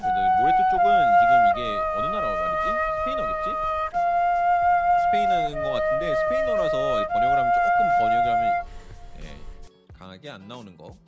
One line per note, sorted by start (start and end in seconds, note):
0.00 0.77 F#5
0.77 1.53 F5
1.53 3.89 D#5
3.92 5.50 F5
5.52 7.07 D#5
7.07 8.65 F5